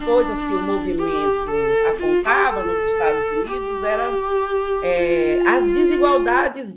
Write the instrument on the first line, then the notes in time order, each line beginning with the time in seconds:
viola
0.00 D4
0.98 G4
1.47 A4
1.99 F4
2.25 G4
2.48 A4
3.48 G4
4.98 F4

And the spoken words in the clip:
coisas que o movimento apontava nos Estados Unidos era é, as desigualdades